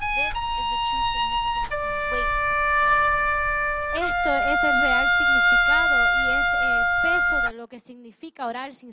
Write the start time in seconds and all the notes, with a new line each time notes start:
0.00 G#5
0.34 A#5
1.70 D5
4.00 F5